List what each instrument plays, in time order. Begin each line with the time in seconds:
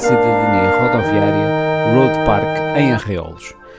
0.00 tuba A#3, trombone D4, horn A#4, trumpet F5
0.98 tuba D#3, trombone D#4, trumpet G5